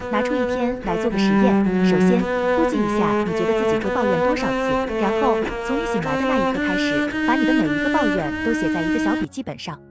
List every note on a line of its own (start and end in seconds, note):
0.00 0.81 B3
0.85 1.11 A3
1.11 1.65 G3
1.65 2.20 F#3
2.20 2.72 B3
2.72 3.27 G#3
3.27 3.81 A3
3.82 4.37 B3
4.37 4.88 C4
4.88 5.42 A3
5.48 6.02 A#3
6.03 6.55 C4
6.55 7.10 D4
7.11 7.65 D#4
7.65 8.20 D4
8.20 9.25 D#4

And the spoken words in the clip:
拿出一天来做个实验，首先估计一下你觉得自己会抱怨多少次，然后从你醒来的那一刻开始，把你的每一个抱怨都写在一个小笔记本上。